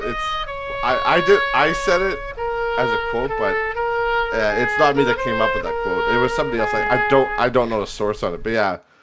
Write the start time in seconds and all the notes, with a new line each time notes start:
0.00 D#5
0.46 C#5
2.37 A#4
3.28 A4
3.75 A#4
4.48 G#4
4.95 A#4
5.16 C5
5.65 A#4
6.57 G#4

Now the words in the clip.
It's I I did I said it as a quote, but uh, it's not me that came up with that quote. It was somebody else. Like Yeah. I don't I don't know the source on it, but yeah,